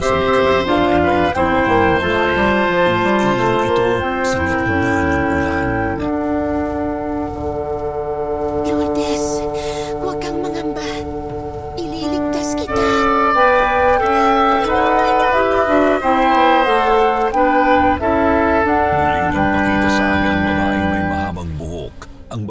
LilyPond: <<
  \new Staff \with { instrumentName = "flute" } { \time 4/4 \tempo 4 = 90 e''4 f''4 g''4 a''4~ | a''2 g''2~ | g''4 fis''2.~ | fis''1~ |
fis''1 | g''2 fis''4 e''4 | g''4 fis''4 g''4 e''4 | fis''4 g''2. | }
  \new Staff \with { instrumentName = "oboe" } { \time 4/4 c''4. b'8 c''2~ | c''2~ c''8. ais'16 a'4~ | a'1~ | a'1~ |
a'2. d''4~ | d''4 e''4 b'2 | c''2 b'4 a'4~ | a'4 b'2. | }
  \new Staff \with { instrumentName = "clarinet" } { \time 4/4 g'4 f'4 e'4 f'4~ | f'2~ f'8 e'4.~ | e'4 d'2.~ | d'1~ |
d'2. a'4 | b'4 a'2 g'8 fis'8 | e'4 a'4 d'4 e'4 | d'1 | }
  \new Staff \with { instrumentName = "bassoon" } { \time 4/4 c'4 d'4 c'8 ais8 a8 g8 | f8 g8 a8 ais8 c'4 cis'4~ | cis'4 d'2 d4~ | d1~ |
d2 d'4 cis'4 | b4 cis'4 dis'4 e'8 d'8 | c'8 b8 a4 b4 cis'4 | d'4 g2. | }
>>